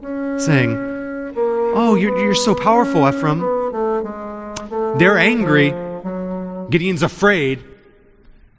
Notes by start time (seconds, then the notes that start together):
0.00 C#4
1.34 A#3
2.04 B3
2.69 C#4
3.38 B3
3.71 A3
4.02 G#3
4.69 A3
5.38 F3
6.02 F#3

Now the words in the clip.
saying, Oh, you're, you're so powerful, Ephraim. They're angry. Gideon's afraid.